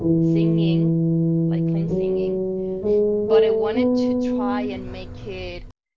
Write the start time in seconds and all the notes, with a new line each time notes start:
0.00 E3
1.89 F#3
2.81 G#3
3.27 A3
3.74 B3